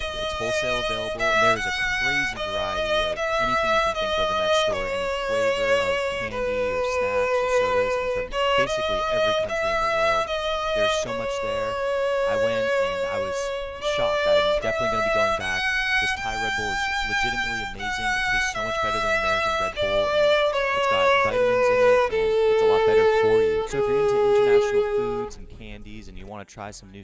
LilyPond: \new Staff \with { instrumentName = "violin" } { \time 4/4 \tempo 4 = 76 dis''4. e''8 fis''4 dis''4 | e''4 dis''4 cis''2 | b'2~ b'8 cis''8 dis''4 | e''4 dis''4 cis''2~ |
cis''4. d''4 e''4 fis''8~ | fis''8 g''2 fis''4 e''8~ | e''4 d''4 cis''4 b'4 | a'2 gis'2 | }